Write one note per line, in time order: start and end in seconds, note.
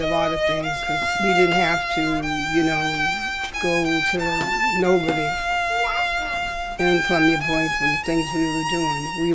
0.00 0.62 D#5
0.62 2.22 F5
2.22 3.51 G5
3.54 3.84 G#5
3.84 4.17 G5
4.19 4.84 A5
4.84 6.77 F5
6.77 7.40 G5
7.40 8.03 G#5
8.03 9.32 A#5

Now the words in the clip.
a lot of things because we didn't have to, you know, go to nobody in Columbia Point for the things we were doing. We